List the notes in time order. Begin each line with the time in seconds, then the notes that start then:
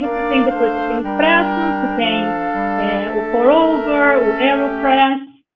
0.00 A#3 D4 D5 F5
0.49 A3 C5
1.02 G3 A#4 G5
2.00 F3 A4 F5
2.53 G3
3.04 A3 E5
3.51 A#4
4.01 C#4 A4
4.54 G4